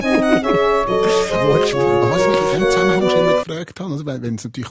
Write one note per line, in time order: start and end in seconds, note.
0.00 0.42 C4
0.00 0.42 D#4
0.00 0.42 D#5
0.00 0.21 G#5
0.22 0.43 F#5
0.42 0.85 C#4
0.42 0.85 G#4
0.42 1.27 C#5
0.42 0.86 E5
0.87 1.30 F#3
0.87 1.28 A4
0.87 1.72 D#5
1.27 1.72 G#3
1.27 1.49 G#4
1.27 1.70 C5
1.49 1.70 F#4
1.72 2.15 C#3
1.72 2.11 F4
1.72 2.14 G#4
1.72 2.57 C#5
2.11 2.60 F#3
2.11 3.40 F#4
2.11 2.56 A#4
2.56 3.00 A#3
2.56 2.99 C#5
2.56 3.00 F#5
3.00 3.43 B3
3.00 3.43 B4
3.00 3.43 D5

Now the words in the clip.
Wortspiel. Aber was ich mich in dem Zusammenhang schon immer gefragt habe, also wenn, es natürlich